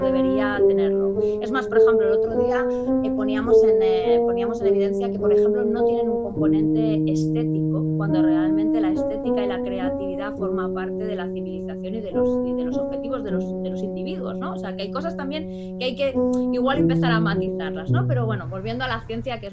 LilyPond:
\new Staff \with { instrumentName = "tuba" } { \time 4/4 \tempo 4 = 104 c'4 g4 gis4 a4 | b4 c'4 a4 ais4 | g4 gis4 ais4 dis4~ | dis2 dis'4. cis'8 |
b4 cis'4 fis2~ | fis4 b4 cis'4 fis4~ | fis1 | b4 e4 fis4 b,4 | }